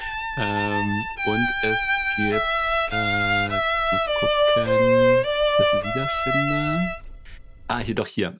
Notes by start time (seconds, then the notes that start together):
0.00 A5
1.17 G5
2.31 E5
2.90 F5
3.50 E5
4.06 D5
4.65 C5
5.24 D5
5.83 E5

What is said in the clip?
Ähm, und es gibt, äh, mal gucken, ob ich das wiederfinde. Ah, hier doch hier.